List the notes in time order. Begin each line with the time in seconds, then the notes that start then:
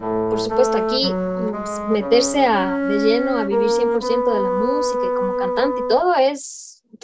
0.00 A2
0.49 A3
1.02 F#3
1.51 G#3
1.98 C#3
2.52 C#4
3.50 A#3
4.00 B3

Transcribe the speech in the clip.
por supuesto aquí mm, meterse a, de lleno a vivir 100% de la música y como cantante y todo es